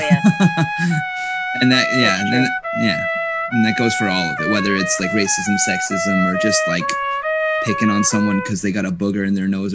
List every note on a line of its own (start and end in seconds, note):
0.00 0.88 G#5
0.89 1.72 F#5
1.72 2.16 E5
2.17 2.61 F#5
2.63 3.50 E5
3.50 4.37 F#5
4.37 4.56 D5
4.56 4.78 C#5
4.78 4.99 D#5
5.01 5.23 E5
5.24 5.45 G#5
5.45 5.89 F#5
5.90 6.33 E5
6.33 6.77 D#5
6.79 7.22 C#5
7.22 7.66 D#5
7.66 8.10 C#5
8.10 8.54 B4